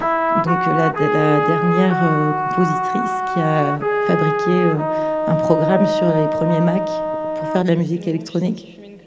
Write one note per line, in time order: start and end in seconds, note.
0.00 0.46 E4
0.46 0.94 F#4
0.95 1.89 G#4
1.89 3.80 F#4
3.80 4.76 G#4
4.77 7.62 D#4